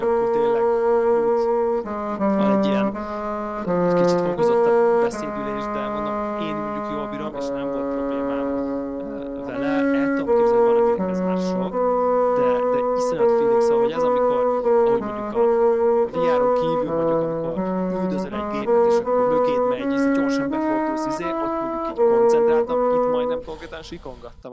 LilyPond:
\new Staff \with { instrumentName = "bassoon" } { \time 4/4 \tempo 4 = 82 ais2~ ais8 gis8 g4 | gis4 f4 ais4 gis4~ | gis2 cis2~ | cis4 cis'4 ais4 fis4 |
b2 ais4 b4 | ais8 gis8 ais4 b4 e4 | fis4 gis8 ais8 b4 cis'4 | dis'4 e'4 ais4 b4 | }